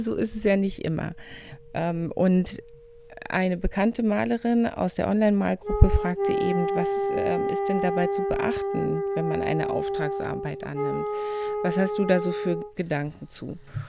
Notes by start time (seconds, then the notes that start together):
0.00 A#4
5.61 G#4
6.12 G4
10.70 G#4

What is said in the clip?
so ist es ja nicht immer. Ähm, und eine bekannte Malerin aus der Online-Malgruppe fragte eben, was ist, äh, ist, denn dabei zu beachten, wenn man eine Auftragsarbeit annimmt? Was hast du da so für Gedanken zu?